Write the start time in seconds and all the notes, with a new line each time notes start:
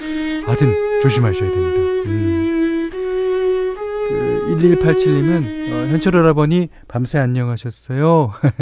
0.00 D#4
0.42 G#4
1.22 F#4
2.06 E4
2.92 F#4
3.76 G#4
4.61 F#4
5.20 E4
5.41 D#4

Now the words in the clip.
하여튼 조심하셔야 됩니다. 음. 그 1187님은 어, 현철 오라버니 밤새 안녕하셨어요.